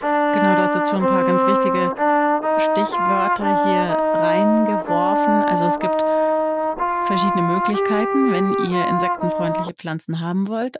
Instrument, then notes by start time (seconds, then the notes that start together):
trombone
0.02 D4
0.99 C4
1.96 D4
2.41 D#4
2.91 F4
3.40 D4
3.88 D#4
4.85 D4
5.79 D#4
6.78 F4
7.73 G4
8.71 F4
9.18 D#4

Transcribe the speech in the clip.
Genau, du hast jetzt schon ein paar ganz wichtige Stichwörter hier reingeworfen. Also es gibt verschiedene Möglichkeiten, wenn ihr insektenfreundliche Pflanzen haben wollt.